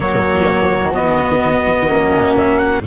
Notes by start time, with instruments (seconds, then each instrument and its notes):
0.00 bassoon F#3, viola A#3, flute F#4, trumpet C#5
0.94 viola B3, bassoon B3, trumpet D#5
1.88 bassoon A#3, viola C#4
2.37 trumpet E5
2.58 trumpet F#5